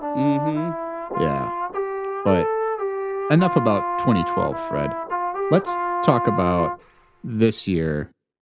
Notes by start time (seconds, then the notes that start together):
0.00 D4
0.54 E4
1.13 F4
1.74 G4
2.26 A4
2.78 G4
3.39 F4
4.50 E4
5.09 F4
5.34 G4
5.65 F4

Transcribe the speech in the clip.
Mm-hmm. Yeah. But enough about 2012, Fred. Let's talk about this year